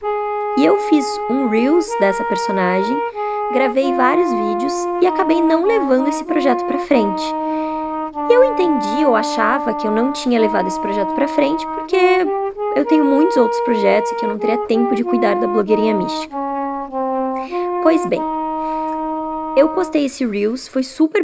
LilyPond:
\new Staff \with { instrumentName = "saxophone" } { \time 4/4 \tempo 4 = 96 gis'2. ais'4~ | ais'4 gis'4 f'2 | dis'4 cis'8 dis'8 f'4 dis'4~ | dis'4 d'2.~ |
d'8 dis'2~ dis'8 f'8 g'8 | gis'8 ais'2~ ais'8 gis'8 g'8 | f'4 dis'4 cis'4 c'4 | f'4 dis'2. | }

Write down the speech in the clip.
E eu fiz um Reels dessa personagem gravei vários vídeos e acabei não levando esse projeto para frente. E eu entendi ou achava que eu não tinha levado esse projeto para frente porque eu tenho muitos outros projetos e que eu não teria tempo de cuidar da blogueirinha mística. Pois bem, eu postei esse Reels, foi super